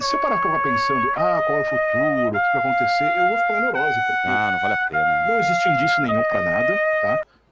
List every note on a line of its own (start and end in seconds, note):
0.00 1.15 C#5
1.17 2.32 D#5
2.33 3.74 F5
3.74 4.89 F#5
4.92 6.07 F5
6.07 7.23 D#5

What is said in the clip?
Se eu parar ficar pensando, ah, qual é o futuro, o que vai acontecer, eu vou ficar na neurose. Porque ah, não vale a pena. Não existe indício nenhum para nada, tá?